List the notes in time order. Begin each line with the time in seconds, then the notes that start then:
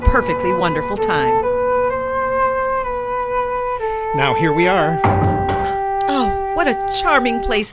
0.00 B4
0.97 A4
1.42 B4
1.90 C5
2.83 B4
3.79 A4
4.75 G4